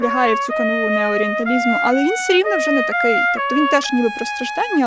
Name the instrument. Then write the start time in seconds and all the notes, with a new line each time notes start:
trumpet
0.00 C#5
0.48 D#5
1.45 F5
1.91 F#5
2.43 D#5
2.91 F5
3.36 C#5
3.83 G#5